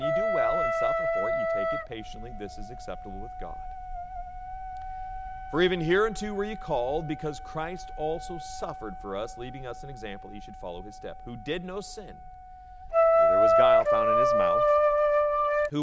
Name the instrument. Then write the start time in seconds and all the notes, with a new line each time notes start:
flute
0.00 E5
1.83 F#5
12.91 E5
13.84 D5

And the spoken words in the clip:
ye do well and suffer for it, ye take it patiently, this is acceptable with God. For even hereunto were ye called, because Christ also suffered for us, leaving us an example that ye should follow his step, who did no sin, neither was guile found in his mouth, who